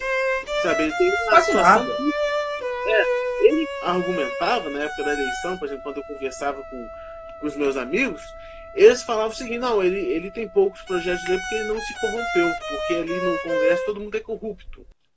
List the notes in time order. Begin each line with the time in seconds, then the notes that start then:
0.00 C5
0.46 D5
0.66 E5
0.88 F5
1.30 E5
1.75 D5
2.61 B4
3.49 C#5
4.79 F#5
5.65 E5
10.86 F#5
11.76 G#5
11.95 F#5
12.16 F5
12.60 D#5
13.07 C#5
13.47 C5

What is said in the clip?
Sabe, ele tem uma Quase. É, ele argumentava na época da eleição, por exemplo, quando eu conversava com, com os meus amigos, eles falavam o seguinte: não, ele, ele tem poucos projetos de lei porque ele não se corrompeu, porque ali no Congresso todo mundo é corrupto.